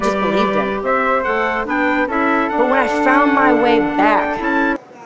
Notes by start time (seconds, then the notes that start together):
0.00 G3 G4 B4 D5
0.82 C4 C5 E5
1.23 A3 A4 F#5
1.65 B3 D4 B4 G5
2.07 C#4 E4 A4 E5
2.49 D4 F#5
3.32 D3
3.96 D4
4.17 G5
4.37 C#4 E4 A5